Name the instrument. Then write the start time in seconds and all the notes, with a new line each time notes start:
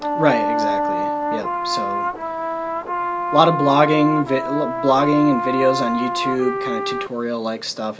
trombone
0.00 D4
1.43 F4
2.15 E4
2.87 F4
4.25 E4
4.96 F4
6.38 G4